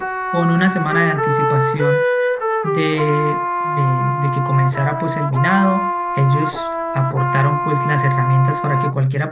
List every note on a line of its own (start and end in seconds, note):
0.00 0.89 F#4
0.89 1.17 G4
1.17 1.76 A4
1.78 2.38 B4
2.40 2.64 A4
2.64 2.94 G4
2.97 4.73 F4
4.73 5.33 E4
5.35 6.53 F4
6.55 7.14 E4
7.16 8.93 F4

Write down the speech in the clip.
con una semana de anticipación de, de, que comenzara pues el minado. Ellos aportaron pues las herramientas para que cualquiera